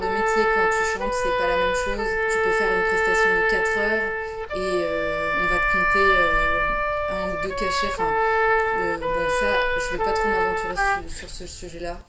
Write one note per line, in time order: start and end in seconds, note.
0.00 0.99 A4
0.99 1.97 B4
1.97 4.47 A4
4.49 7.49 D5
7.49 7.97 C#5
7.97 8.97 A4
9.00 9.98 B4
9.98 10.73 A4
10.75 11.00 G4